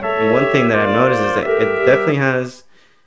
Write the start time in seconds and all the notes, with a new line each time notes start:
0.00 A3 A4 C#5 E5
0.37 G4
0.72 A#3 F4 D5
1.04 C5
1.41 A3 G4 A#4 E5
1.78 G3